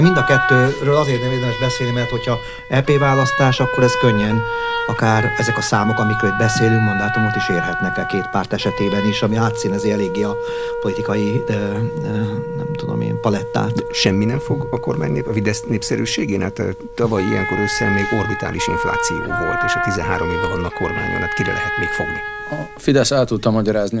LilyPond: \new Staff \with { instrumentName = "oboe" } { \time 4/4 \tempo 4 = 84 fis'4 b'2. | cis''4 b'4 ais'4 gis'4 | fis'1 | b'4 ais'2.~ |
ais'1~ | ais'1 | gis'2 ais'4 f'4 | ais'4 gis'2. | }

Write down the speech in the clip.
mind a kettőről azért nem érdemes beszélni, mert hogyha EP választás, akkor ez könnyen akár ezek a számok, amikről itt beszélünk, mandátumot is érhetnek el két párt esetében is, ami átszínezi eléggé a politikai, de, nem tudom én, palettát. De semmi nem fog a kormány nép, a Fidesz népszerűségén? Hát tavaly ilyenkor össze még orbitális infláció volt, és a 13 éve vannak kormányon, hát kire lehet még fogni? A Fidesz el tudta magyarázni